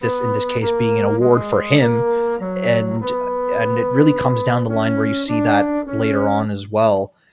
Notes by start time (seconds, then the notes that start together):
0.01 B3
0.61 A#3
1.19 G#3
1.79 A#3
2.39 F#3
3.00 B3
4.68 C#4
5.27 D4
5.85 C#4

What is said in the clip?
This, in this case, being an award for him. And, and it really comes down the line where you see that later on as well,